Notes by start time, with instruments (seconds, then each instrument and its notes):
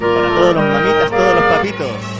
0.00 bassoon A#3, clarinet F4, oboe A#4, flute D5
0.27 bassoon A3
0.54 bassoon G3, clarinet A#4, oboe D#5, flute G5
0.81 bassoon D#3
1.09 bassoon A#3, clarinet G#4, oboe D5, flute F5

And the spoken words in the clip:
Para todos los mamitas, todos los papitos.